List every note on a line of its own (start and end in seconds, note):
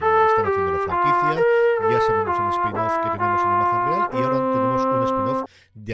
0.01 0.44 A4
0.44 0.89 G4
0.90 1.36 F4
1.36 1.81 A#4
1.81 2.26 A4
2.26 2.71 F4
2.75 3.19 E4
3.19 4.10 F4
4.11 5.46 C4